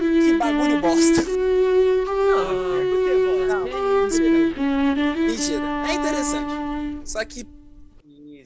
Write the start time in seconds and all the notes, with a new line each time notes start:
0.00 E4
0.41 D4
0.83 E4
1.26 F#4
2.06 G4
2.44 F#4
3.71 G4
4.11 E4
4.56 C#4
4.96 D4
5.14 E4
5.36 D4